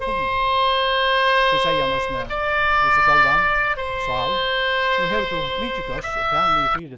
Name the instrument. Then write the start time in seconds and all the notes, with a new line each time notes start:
oboe
0.00 C5
2.29 D5
3.76 C5
6.02 E5